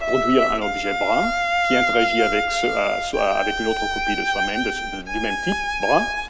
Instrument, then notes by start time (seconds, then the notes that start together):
violin
0.00 E5
0.61 F5
3.13 G5
5.06 G#5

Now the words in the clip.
produire un objet brun qui interagit avec, euh, avec une autre copie de soi-même du même type, brun,